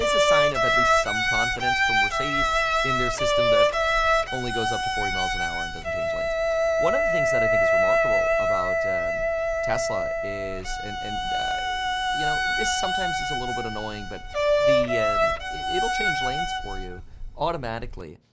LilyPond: \new Staff \with { instrumentName = "violin" } { \time 4/4 \tempo 4 = 113 d''4 e''4 fis''4 g''4 | e''2 d''4 e''4 | fis''2. e''4~ | e''1~ |
e''1 | fis''1~ | fis''2. d''4 | e''4 fis''2. | }